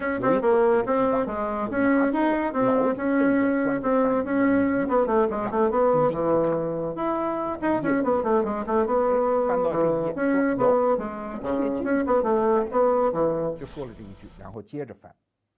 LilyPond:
\new Staff \with { instrumentName = "bassoon" } { \time 4/4 \tempo 4 = 142 cis'8 c'8 ais4 c'4 gis4 | cis'4 dis'4 c'4 cis'4~ | cis'4 c'4 cis'4. b8 | a8 gis8 a8 b4 e4.~ |
e8 e'4. dis'8 cis'8 b8 a8 | gis8 a8 b2 e4 | cis'4 b4 gis4 cis4 | cis'8 b8 a4 b4 e4 | }